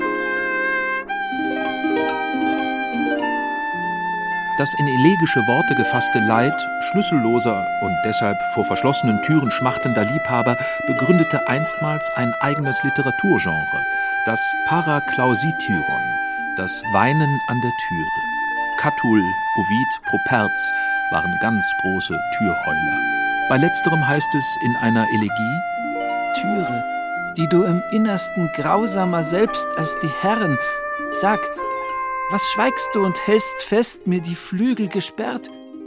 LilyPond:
\new Staff \with { instrumentName = "trumpet" } { \time 4/4 \tempo 4 = 57 c''4 g''2 a''4~ | a''4 g''4 f''2~ | f''4 e''2. | g''1 |
a''2. g''4~ | g''4 f''8 g''4. a''4 | f''2 e''2 | d''2 c''2 | }